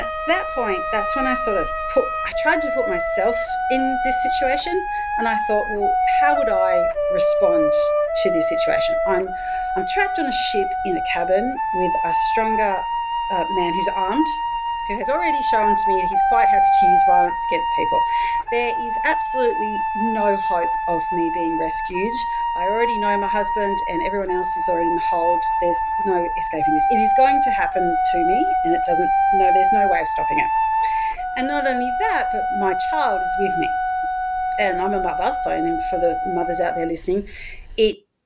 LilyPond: \new Staff \with { instrumentName = "flute" } { \time 4/4 \tempo 4 = 52 dis''2 e''4 fis''4 | gis''4 fis''8 e''8 d''4 e''4 | fis''2 a''4 ais''4~ | ais''4 a''4 g''4 ais''4 |
a''2. ais''4~ | ais''4 a''2 g''4 | fis''4 g''4 a''4 fis''4~ | fis''1 | }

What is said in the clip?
at that point, that's when I sort of put, I tried to put myself in this situation, and I thought, well, how would I respond to this situation? I'm, I'm trapped on a ship in a cabin with a stronger uh, man who's armed who has already shown to me that he's quite happy to use violence against people. There is absolutely no hope of me being rescued. I already know my husband and everyone else is already in the hold. There's no escaping this. It is going to happen to me, and it doesn't, no, there's no way of stopping it. And not only that, but my child is with me. And I'm a mother, so and for the mothers out there listening, it